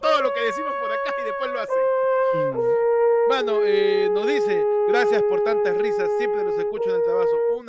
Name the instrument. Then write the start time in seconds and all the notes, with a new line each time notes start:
horn
0.01 C#5
1.68 C5
2.54 A#4
3.37 G#4
6.76 A#4